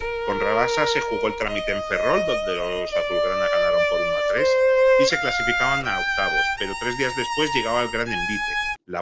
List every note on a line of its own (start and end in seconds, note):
0.00 1.46 A#4
1.46 2.91 D#5
2.91 4.37 D5
4.37 5.10 C5
5.10 5.83 F5
5.84 6.57 G5
6.57 8.03 A#5
8.06 8.76 G#5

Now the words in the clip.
Con Rabasa se jugó el trámite en Ferrol, donde los azulgrana ganaron por 1 a 3 y se clasificaban a octavos, pero tres días después llegaba el gran envite, la